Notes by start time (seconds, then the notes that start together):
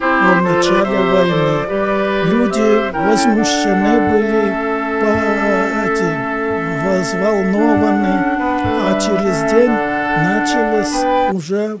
0.00 C4 E4 G4 C5
0.42 F3 F4 A4
0.62 B4 D5
0.83 C3 G4 C5 E5
1.27 F3 A4 D5
1.67 G3 G4 B4
2.49 C4 C5 E5
2.91 C#4 E4 A#4 G5
3.16 A4
3.35 D4 F#5
3.79 D3
4.19 A3 C#4 E5
7.54 D4 F#5
7.98 C#4
8.38 B3 B4
8.63 A3
8.79 G3 E5
9.23 A3 C#4 A4
9.63 D3 D4 F#5
10.48 D4
10.90 B3 B4 G5